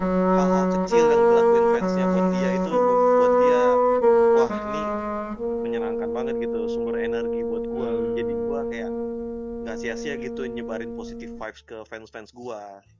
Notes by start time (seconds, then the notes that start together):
0.00 F#3
0.90 A#3
1.80 F#3
2.69 B3
4.01 A#3
4.49 G#3
5.35 A#3